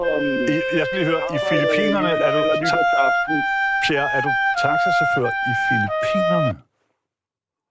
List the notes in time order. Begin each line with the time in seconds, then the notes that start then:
0.02 C5
1.32 D5
1.98 D#5
2.61 F5
3.26 G5
3.94 G#5
4.25 G5
4.55 F5
5.22 G5
5.88 D#5